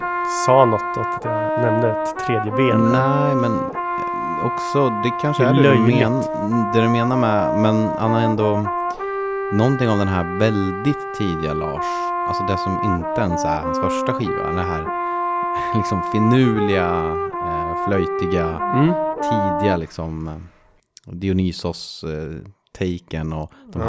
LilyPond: \new Staff \with { instrumentName = "trombone" } { \time 4/4 \tempo 4 = 97 f'2 dis'4. fis'8 | c'2 f'2~ | f'4. dis'4 f'4 dis'8~ | dis'4 d'8 dis'8 f'8 g'4.~ |
g'2. f'4~ | f'4 dis'8 d'8 c'4 g'4 | f'2~ f'8 g'16 gis'16 g'4 | f'4 g'4 f'8 dis'8 d'4 | }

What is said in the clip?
sa något åt att jag nämnde ett tredje ben. Nej, men också, det kanske det är, är det, du men, det du menar med, men han har ändå någonting av den här väldigt tidiga Lars, alltså det som inte ens är hans första skiva, det här liksom finurliga, eh, flöjtiga, mm. tidiga liksom eh, Dionysos-taken eh, och de ja.